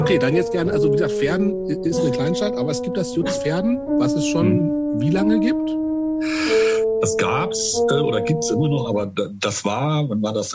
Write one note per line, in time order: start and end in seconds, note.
0.00 0.32 B3
0.32 0.64 A#3
0.65 1.26 G#3
1.26 1.91 F#3
1.91 3.20 B3
3.22 3.87 C#4
3.87 5.16 D4
5.17 6.46 D#4
6.46 7.73 A3
7.73 9.02 A#3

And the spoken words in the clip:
Okay, dann jetzt gerne, also wie gesagt, Pferden ist eine Kleinstadt, aber es gibt das Jutz Pferden, was es schon mhm. wie lange gibt? Das gab's äh, oder gibt's immer noch, aber das war, wann war das?